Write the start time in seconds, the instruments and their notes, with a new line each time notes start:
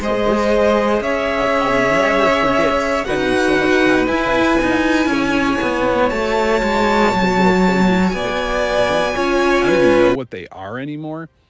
0.00 cello G#3, viola G#4, violin C5 D#5
1.00 cello C#4, violin C#5 E5
3.04 cello D#4, viola F#4, violin B4 F#5
4.07 cello E4, viola E4, violin G#5
4.62 cello D#4
5.06 cello C#4, violin C#5
5.61 cello B3
6.09 cello A3, viola F#4, violin A5
6.62 cello G#3
7.13 cello F#3
8.10 cello B3, violin D5 G#5
9.15 cello C#4, viola F4, violin C#5
9.66 violin B4